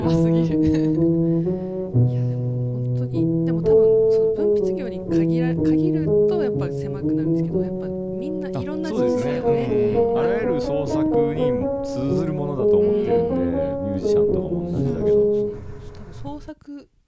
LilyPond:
\new Staff \with { instrumentName = "tuba" } { \time 4/4 \tempo 4 = 124 e4 dis4 e4 fis4 | b,2~ b,8 e4 a8~ | a4 gis8 fis4 e4 dis8~ | dis8 gis4 cis4 dis8 e8 fis8~ |
fis2~ fis8 b4 ais8 | gis8 ais4 b8 cis'8 dis'8 ais8 b8 | cis'4 fis4 gis4 ais8 c'8 | cis'4 gis8 fis8 f8 cis8 gis4 | }